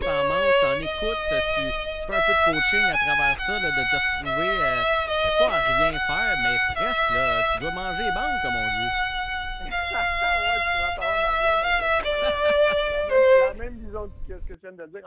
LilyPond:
\new Staff \with { instrumentName = "violin" } { \time 4/4 \tempo 4 = 142 cis''2 dis''2~ | dis''4 e''4 fis''4 gis''4 | fis''2 e''2 | dis''4 e''4 fis''2 |
e''2 fis''2~ | fis''2. f''4~ | f''2 e''4. f''8 | e''8 d''2~ d''8 c''4 | }